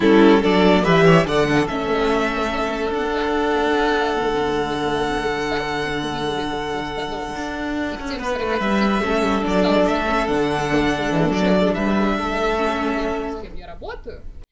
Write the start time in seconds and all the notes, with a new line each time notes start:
0.00 G3 C#4 E4 A4
0.40 F#3 D4 A4 D5
0.83 E3 G4 B4 E5
1.05 C#5
1.25 D3 A4 D5 F#5
1.48 D4 A4
1.67 A3 C#4 E5
2.90 D4 F#5
4.21 D3
7.35 D4
7.98 C#4
8.18 B3 B4
8.39 A3
8.59 G3 E5
9.01 A3 C#4 A4
9.23 G3
9.41 F#3 D4 D5
9.68 G3
9.75 F#3
9.86 A3 E5
10.06 C#4
10.27 D3 D4 F#5
11.11 E3
11.29 F#3 D5
11.74 G3 B4 E5
12.16 A3 A4
12.56 C#4